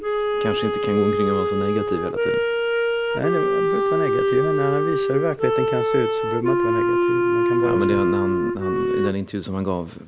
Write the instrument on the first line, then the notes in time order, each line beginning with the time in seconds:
clarinet
0.00 G#4
2.14 A#4
3.21 G4
5.38 A4
6.42 F4
8.57 F#4